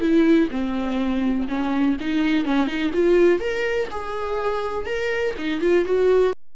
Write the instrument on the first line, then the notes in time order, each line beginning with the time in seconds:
viola
0.00 E4
0.50 C4
1.48 C#4
2.00 D#4
2.45 C#4
2.67 D#4
2.93 F4
3.40 A#4
3.90 G#4
4.86 A#4
5.38 D#4
5.60 F4
5.85 F#4